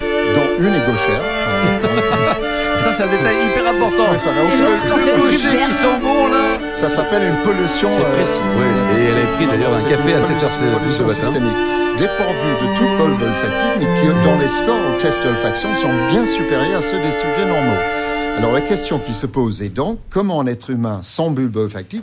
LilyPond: <<
  \new Staff \with { instrumentName = "violin" } { \time 4/4 \tempo 4 = 100 d''4 g''4 f''4 e''4 | f''4 g''4 a''2~ | a''4 g''4 a''8 g''8 fis''4~ | fis''2 e''2 |
fis''2~ fis''8 a''4. | g''8 ais''4. g''4 a''4~ | a''4 g''2 a''4 | f''1 | }
  \new Staff \with { instrumentName = "violin" } { \time 4/4 a'4 d''8 cis''8 d''4 cis''4 | d''4 c''4. d''8 e''4 | d''4 e''4 cis''4 a'4~ | a'4 b'2 a'4~ |
a'2. d''4~ | d''2 dis''8 d''8 c''4 | d''2 c''8 ais'8 a'4~ | a'1 | }
  \new Staff \with { instrumentName = "viola" } { \time 4/4 f'4. g'8 a'2~ | a'4 g'4 f'4 e'4 | f'4 e'8 d'8 e'4 d'4~ | d'2. cis'4 |
d'2. f'4 | g'2~ g'8 ais'8 a'8 g'8 | f'2 e'2 | d'1 | }
  \new Staff \with { instrumentName = "cello" } { \time 4/4 d'4 ais4 a8 g8 a4 | d'4 e'4 f'4 cis'4 | d'4 cis'4 a4 d'4~ | d'8 cis'8 b8 a8 g4 a4 |
d2. d'4 | ais8 a8 g4 c'4 f4 | d'8 c'8 ais4 c'4 cis'4 | d'1 | }
>>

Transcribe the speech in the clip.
dont une est gauchère. euh, Ça, c'est un détail hyper important. Oui, ça n'a Et aucun- Le gaucher qui sent bon, là. Ça s'appelle une pollution. c'est euh, précis. Ouais, et elle avait pris d'ailleurs un café à 7h12 pollution- ce pollution matin. systémique, dépourvue de toute bulbe olfactive, mais qui, dans les scores au test d'olfaction, sont bien supérieurs à ceux des sujets normaux. Alors la question qui se pose est donc, comment un être humain sans bulbe olfactive